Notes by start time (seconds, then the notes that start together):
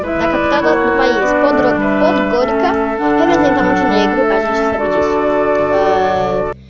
0.00 G#3 E4 B4 E5
0.32 D5
0.60 A#3 F#4 C#5
1.19 B3 D4 D5
1.47 A3
1.75 G3 B4 E5
2.38 A3 C#4 A4
2.97 D3 D4 F#5
3.25 E3
3.59 F#3
3.87 G3
4.15 A3 E5
4.46 C#4
4.76 D3 F#4 D5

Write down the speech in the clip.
da capital do país, Podro, Podgorica, representa Montenegro, a gente sabe disso. Uh,